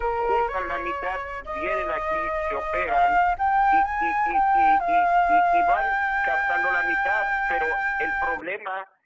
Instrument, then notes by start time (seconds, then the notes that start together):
flute
0.00 A#4
0.48 C#5
1.44 D#5
2.87 F5
3.38 G5
3.84 G#5
4.32 G5
4.80 F5
5.75 G5